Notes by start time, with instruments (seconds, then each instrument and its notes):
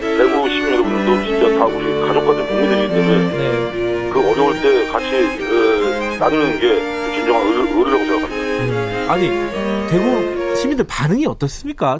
0.00 cello C#4, viola E4, violin A4 E5
0.21 violin G4
0.42 cello D4, viola D4, violin F#4 F#5
0.83 cello G3, violin B4 E5
1.24 cello A3, viola C#4, violin A4
1.64 cello D3, viola A3, violin F#4 D5
2.47 cello G3, viola A#3, violin G4
2.88 cello F3, viola C4, violin A4
3.31 cello A#3, viola A#3, violin F4
3.70 cello A#2, viola F4, violin A#4
4.14 cello D#3, viola D#4, violin G5
4.58 cello D#4
4.94 cello C4, violin C5 G#5
5.36 cello A#3, violin G4 G5
5.77 cello G#3, violin C5 F5
6.00 violin G5
6.10 violin G#5
6.19 cello D#3, violin A#4 G5
6.61 cello A#3, viola D4, violin F5
7.85 viola D#4, cello D#4, violin G5
8.28 cello C4, violin G#4 G#5
8.68 cello C#4, viola C#4, violin F5
8.91 cello C4, viola D#4
9.10 cello A#3, viola F4, violin C#5
9.31 cello G#3
9.50 cello G3, viola A#3, violin D#5
9.90 cello A3, viola F4, violin C5
10.35 cello A#3, violin A#4 C#5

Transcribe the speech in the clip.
대구 시민 여러분들도 진짜 다 우리 가족 같은 국민들이기 때문에 네. 그 어려울 때 같이 어, 나누는 게좀 진정한 의리, 의리라고 생각합니다. 예. 아니, 대구 시민들 반응이 어떻습니까?